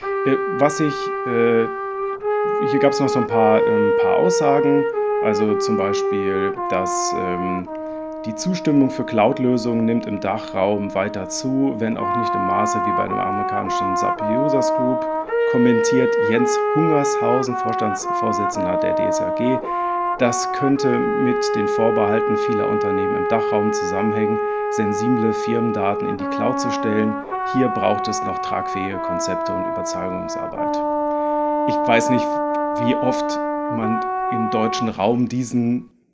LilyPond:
\new Staff \with { instrumentName = "trombone" } { \time 4/4 \tempo 4 = 55 g'2 gis'4 ais'4~ | ais'8 gis'8 g'4 f'4 dis'4~ | dis'2. f'4 | fis'8 f'8 dis'4 ais'4 gis'4 |
fis'8 f'8 dis'4 f'8 fis'8 gis'4~ | gis'1 | cis'4 fis'4. e'4. | d'2. fis'4 | }